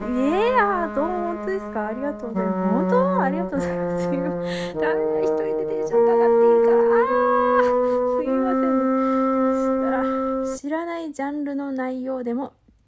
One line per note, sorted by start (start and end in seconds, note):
0.00 2.33 G#3
2.33 3.51 F#3
3.55 4.72 F3
4.73 5.90 D#3
5.90 7.05 A#3
7.05 8.23 B3
8.23 10.58 C4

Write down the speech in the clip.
いえー、どうも本当ですか？ありがとうございます。本当？ありがとうございます。すいません。だめだ、一人でテンションが上がっているから。あーすいませんね。あ知らないジャンルの内容でも